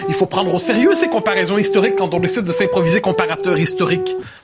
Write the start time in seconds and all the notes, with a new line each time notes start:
0.00 G4
0.33 F#4
0.61 E4
1.20 A4
1.51 G4
2.09 F#4
2.45 B4
3.03 A4
3.34 G4
3.64 F#4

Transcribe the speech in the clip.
Il faut prendre au sérieux ces comparaisons historiques quand on décide de s'improviser comparateur historique.